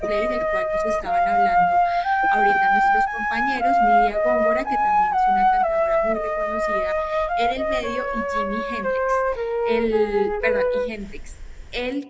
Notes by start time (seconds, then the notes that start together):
0.00 D#5
1.05 F5
2.03 G5
3.06 G#5
3.59 F5
4.11 D#5
4.64 G#5
5.12 F#5
5.63 E5
6.14 D#5
7.28 F5
7.56 D#5
7.82 C#5
8.83 C5
9.36 A#4
9.90 G#4
10.41 B4